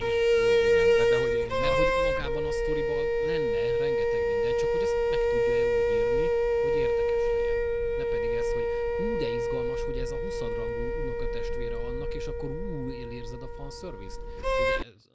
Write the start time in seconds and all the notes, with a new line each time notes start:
0.00 A#4
1.49 C5
2.24 A#4
14.43 C5